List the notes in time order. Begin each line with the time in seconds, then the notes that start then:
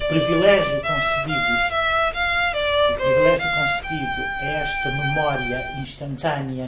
0.00 D5
0.83 E5
1.28 F5
1.70 E5
2.13 F5
2.53 D5
2.98 C5
3.38 F5
3.83 G5